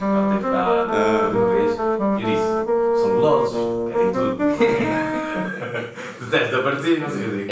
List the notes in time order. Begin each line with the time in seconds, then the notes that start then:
0.00 G3
0.42 C4
0.64 A#3
0.87 A3
1.32 A#3
1.76 A3
1.98 G3
2.21 A3
2.65 A#3
3.51 A#2
3.92 A#3
4.12 C4
4.38 D4
4.57 A#3
4.83 D#4